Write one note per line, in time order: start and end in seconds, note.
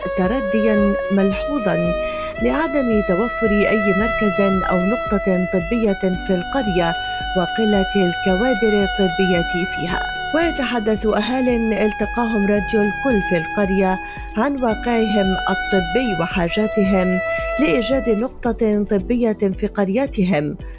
0.00 1.18 C#5
1.18 2.34 D#5
2.34 5.87 E5
5.87 11.16 F#5
11.17 14.67 G#5
14.67 16.43 F#5
16.48 18.24 E5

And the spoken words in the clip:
ترديا ملحوظا لعدم توفر أي مركز أو نقطة طبية في القرية وقلة الكوادر الطبية فيها. ويتحدث أهال التقاهم راديو الكل في القرية عن واقعهم الطبي وحاجاتهم لإيجاد نقطة طبية في قريتهم